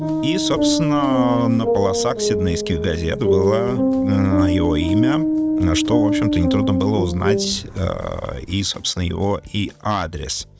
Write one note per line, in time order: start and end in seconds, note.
0.00 0.54 D#4
0.56 1.08 D4
1.08 1.62 C4
1.63 2.15 A#3
2.15 3.22 G#3
3.23 3.75 G3
3.75 4.29 C4
4.30 4.81 D4
4.81 5.88 D#4
5.89 6.42 D4
6.42 6.95 C4
6.96 7.22 F3
7.22 7.49 G3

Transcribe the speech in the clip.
И, собственно, на полосах сиднейских газет было э, его имя, что, в общем-то, нетрудно было узнать э, и, собственно, его и адрес.